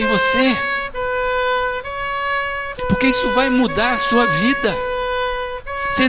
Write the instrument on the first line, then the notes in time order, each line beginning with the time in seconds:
oboe
0.00 C5
0.44 C#5
0.93 B4
1.83 C#5
2.77 B4
3.67 C#5
4.68 B4
5.65 C#5